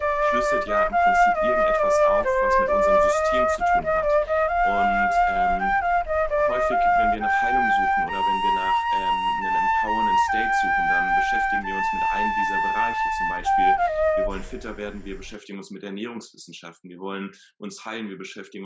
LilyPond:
\new Staff \with { instrumentName = "flute" } { \time 4/4 \tempo 4 = 134 d''4. dis''8 f''4 dis''4 | d''4 c''4 d''4 dis''4 | f''8 dis''8 d''8 dis''8 f''2~ | f''8 g''8 f''8 dis''8 d''8 dis''8 f''4 |
g''2 ais''2~ | ais''4 a''4 ais''4 g''4~ | g''2 a''2~ | a''2 g''8. f''16 dis''4 | }